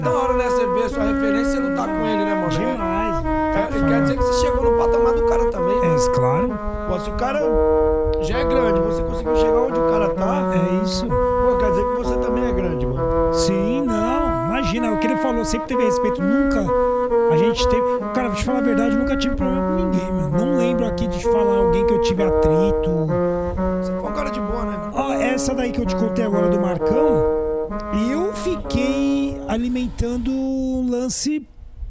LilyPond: \new Staff \with { instrumentName = "bassoon" } { \time 4/4 \tempo 4 = 65 b4 cis'4 dis'4 e'8 dis'8 | cis'8 b8 ais4 b4 gis4 | dis4 e4 dis8 e8 fis4 | b4 b,4 e4 e'4 |
dis'4 b8 cis'8 b8 ais8 b8 gis8 | cis'4 fis4 f4 ais4 | dis4 f8 fis8 gis4 cis4 | fis8 f8 dis4 gis4 cis4 | }